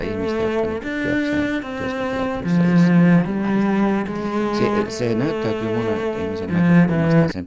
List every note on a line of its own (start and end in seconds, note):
0.00 0.81 A3
0.83 1.62 D4
1.62 2.43 C4
2.44 3.24 F3
3.24 4.05 G3
4.06 4.86 G#3
4.86 6.48 A3
6.50 6.88 F3
6.88 7.29 E3